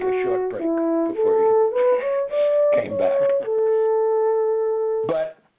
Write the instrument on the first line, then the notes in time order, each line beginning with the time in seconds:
horn
0.00 F#4
0.59 E4
1.14 A4
1.71 B4
2.00 C#5
2.29 D5
2.88 C#5
3.43 A4